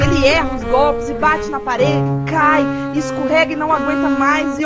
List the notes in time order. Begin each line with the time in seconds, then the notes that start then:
0.00 C#4
0.31 C4
0.61 A#3
1.21 G#3
1.80 C#3
2.38 C#4
2.96 C4
3.71 C#4